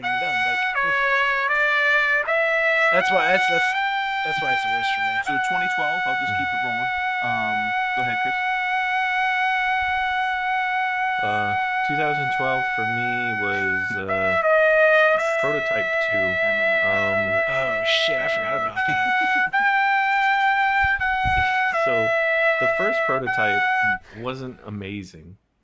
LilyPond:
\new Staff \with { instrumentName = "trumpet" } { \time 4/4 \tempo 4 = 80 fis''4 cis''4 d''4 e''4 | fis''4 g''2 fis''4~ | fis''1~ | fis''1~ |
fis''2~ fis''8. e''8 dis''8.~ | dis''16 e''2.~ e''8.~ | e''4 fis''4 g''2 | fis''4 e''2 fis''4 | }